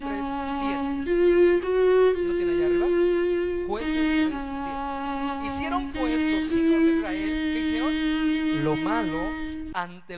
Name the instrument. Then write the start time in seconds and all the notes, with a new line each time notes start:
viola
0.00 C#4
1.06 F4
1.62 F#4
2.14 F4
3.80 D#4
4.30 C#4
5.94 D#4
6.50 E4
7.04 D#4